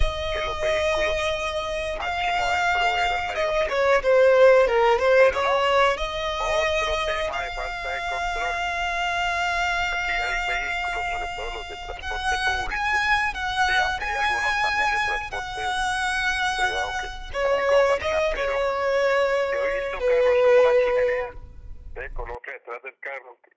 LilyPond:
\new Staff \with { instrumentName = "violin" } { \time 4/4 \tempo 4 = 90 dis''2. f''4~ | f''4 dis''8 cis''8 c''4 ais'8 c''8 | cis''4 dis''2 f''4~ | f''1~ |
f''2 fis''4 gis''4 | fis''4 gis''2 fis''4~ | fis''2 cis''4 dis''8 cis''8~ | cis''2 b'2 | }